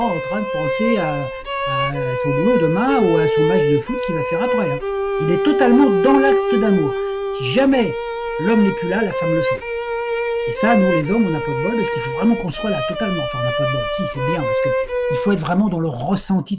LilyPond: \new Staff \with { instrumentName = "violin" } { \time 4/4 \tempo 4 = 125 c''2. cis''4 | b'2 a'2 | b'2 g'2~ | g'1 |
ais'2. c''4 | ais'2 c''4 ais'4~ | ais'2 dis''4 d''4~ | d''4. b'8 c''4 b'4 | }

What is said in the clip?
en train de penser à, son boulot demain ou à son match de foot qu'il va faire après. Hein. Il est totalement dans l'acte d'amour. Si jamais l'homme n'est plus là, la femme le sent. Et ça, nous, les hommes, on n'a pas de bol parce qu'il faut vraiment qu'on soit là totalement. Enfin, on n'a pas de bol. Si, c'est bien parce que il faut être vraiment dans le ressenti